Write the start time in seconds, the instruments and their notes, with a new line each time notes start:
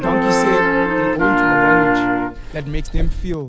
0.00 bassoon F3, clarinet C4, oboe A4, flute C5
0.59 clarinet C#4
0.86 clarinet D#4
1.16 bassoon A#2, clarinet D4, oboe F4, flute A#4